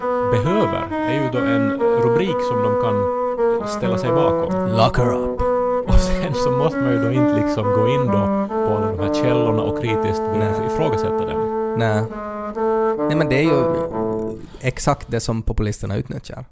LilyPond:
\new Staff \with { instrumentName = "bassoon" } { \time 4/4 \tempo 4 = 134 b4 e'4 dis'4 cis'4 | ais4 b2~ b8 ais8 | gis8 fis8 e4 fis4 b,4 | b4 fis4 b4 cis'4 |
d'4 b4 g4 a4 | d2 a2~ | a2. gis4 | a4 d4 e4 a,4 | }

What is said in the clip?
behöver är ju då en rubrik som de kan ställa sig bakom. Lock her up. Och sen så måste man ju då inte liksom gå in då på alla de här källorna och kritiskt börja ifrågasätta dem. Nej. Nej men det är ju eh, exakt det som populisterna utnyttjar.